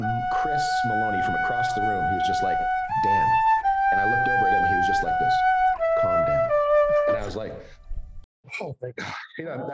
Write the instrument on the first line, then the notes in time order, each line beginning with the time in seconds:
flute
0.00 F#5
2.88 A5
3.62 G5
5.04 F#5
5.77 E5
6.48 D5